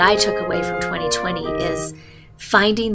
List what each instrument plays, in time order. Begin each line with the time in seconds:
0.00 tuba G#3, trombone G#4, horn C5, trumpet D#5
0.47 tuba F3, trumpet F5
0.94 tuba A#3, trombone F4, horn A#4, trumpet D5
1.42 tuba D#3, trombone G4, trumpet D#5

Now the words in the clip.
I took away from 2020 is finding